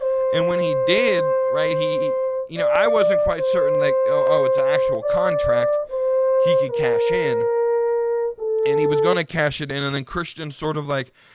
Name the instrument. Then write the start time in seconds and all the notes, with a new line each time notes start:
horn
0.00 C5
2.55 D5
3.37 C5
5.02 D5
5.89 C5
6.68 A#4
8.37 A4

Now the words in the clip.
and when he did, right? He, you know, I wasn't quite certain that oh, oh it's an actual contract he could cash in, and he was going to cash it in, and then Christian sort of like